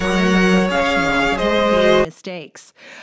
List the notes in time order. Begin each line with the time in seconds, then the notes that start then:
0.00 F#3 A#4 C#5 F#5
0.68 C#4 G#4 F5
1.37 G#3 C5 D#5
1.74 F#4